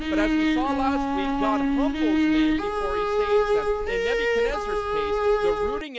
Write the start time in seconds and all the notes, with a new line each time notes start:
0.00 D#4
0.66 C#4
1.94 D#4
2.58 G#4
3.87 A#4
4.52 G#4